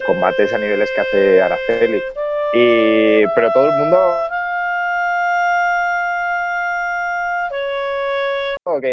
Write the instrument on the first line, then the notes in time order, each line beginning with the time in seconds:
clarinet
0.00 C5
2.15 D5
3.22 E5
4.29 F5
7.50 C#5